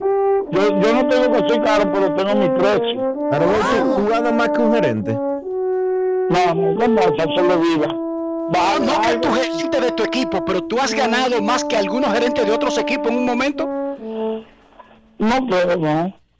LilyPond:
\new Staff \with { instrumentName = "horn" } { \time 4/4 \tempo 4 = 133 g'4 d'2.~ | d'4 c'4 ais8 c'8 d'4 | c'4 d'2 cis'4 | fis'2~ fis'8 g'8 a'4 |
d'4 e'2.~ | e'1 | a4 d'2.~ | d'2 cis'4 a4 | }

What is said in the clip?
Yo, yo no tengo que soy caro, pero tengo mi precio. Tú, tú ganas más que un gerente. No, no, ¿qué pasa? Se le vida. No, no que tu gerente de tu equipo, pero tú has ganado más que algunos gerentes de otros equipos en un momento. No creo, no.